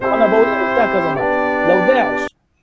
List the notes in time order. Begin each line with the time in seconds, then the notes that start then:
0.00 C4 E4 G4 C5
1.15 B3 D4 D5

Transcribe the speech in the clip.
وأنا بقول قلتها كذا مرة. لو داعش